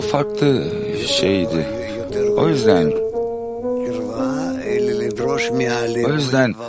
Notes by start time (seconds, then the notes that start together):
0.00 G#3
1.06 C#4
2.09 G#3
2.60 A3
3.12 A#3
3.61 B3
4.16 C4
4.63 G#3
5.19 A#3